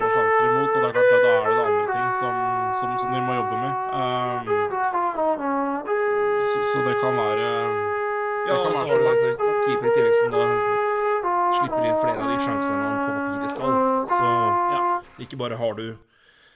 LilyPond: \new Staff \with { instrumentName = "trombone" } { \time 4/4 \tempo 4 = 128 a'2 b'4 a'8 gis'8 | fis'1~ | fis'4. gis'8 fis'8 f'8 dis'8 cis'8~ | cis'8 gis'2.~ gis'8~ |
gis'2. ais'4 | gis'4 ais'4 gis'2 | f'4 dis'4 cis'2~ | cis'4 c'4 f'2 | }